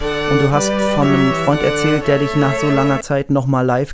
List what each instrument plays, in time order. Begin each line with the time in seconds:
0.00 cello D3, viola A4, violin D5 F#5
0.51 cello G3, viola G4, violin B4 D5
1.00 cello F#3, violin C#5 E5
1.28 cello E3
1.49 cello D3, viola A4, violin D5 F#5
1.99 violin C#5 E5
2.07 cello A3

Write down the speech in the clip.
Und du hast von einem Freund erzählt, der dich nach so langer Zeit nochmal live